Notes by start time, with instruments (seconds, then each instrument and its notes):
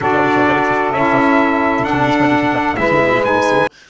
0.00 double bass D4, saxophone F#4 A4, trumpet D5
0.92 double bass C#4, saxophone E4, trumpet E5
1.83 double bass D4, saxophone D4, trumpet F#5
2.76 double bass G#3, saxophone E4 B4, trumpet E5
3.23 saxophone D#4, trumpet G#5